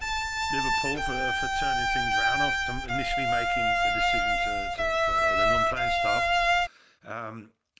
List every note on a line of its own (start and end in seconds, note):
0.00 0.95 A5
0.97 2.87 G5
2.88 4.77 F5
4.77 5.72 E5
5.76 6.67 F5